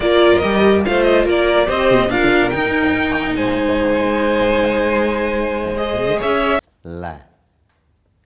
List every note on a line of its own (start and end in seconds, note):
0.00 0.42 A#3
0.00 0.42 F4
0.00 0.86 A#4
0.00 0.38 D5
0.38 0.85 G3
0.38 0.84 G4
0.38 0.80 D#5
0.84 1.25 A3
0.84 1.65 F4
0.84 1.25 C5
0.84 1.03 F5
1.03 1.24 D#5
1.25 1.67 A#3
1.25 1.66 A#4
1.25 1.69 D5
1.65 2.09 C4
1.65 2.07 G4
1.65 2.08 C5
1.65 2.10 D#5
2.09 2.51 D4
2.09 2.52 F4
2.09 3.36 A#4
2.09 2.50 F5
2.50 5.76 D#4
2.50 3.36 D#4
2.50 3.33 G5
3.36 6.19 G#3
3.36 6.18 C5
3.36 5.77 G#5
5.76 6.59 G#4
5.76 6.19 D#5
6.18 6.59 C#4
6.18 6.59 C#5
6.18 6.59 E5